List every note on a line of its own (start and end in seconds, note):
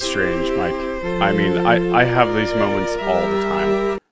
0.00 1.00 C4
0.00 1.02 E4
0.00 1.00 G4
0.00 1.98 C5
1.02 2.00 F3
1.02 3.01 F4
1.02 2.01 A4
2.00 3.00 A#3
2.00 3.98 A#4
2.00 2.97 D5
2.97 3.98 G3
2.97 3.98 G4
2.97 3.97 E5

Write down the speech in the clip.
strange, Mike. I mean, I, I have these moments all the time.